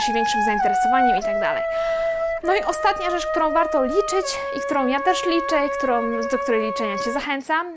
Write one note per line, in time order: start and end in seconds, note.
0.00 0.59 G#5
0.59 1.19 F#5
1.21 2.41 E5
2.42 4.22 D#5
4.22 7.22 C#5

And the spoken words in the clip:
się większym zainteresowaniem i tak dalej. No i ostatnia rzecz, którą warto liczyć i którą ja też liczę i którą, do której liczenia Cię zachęcam,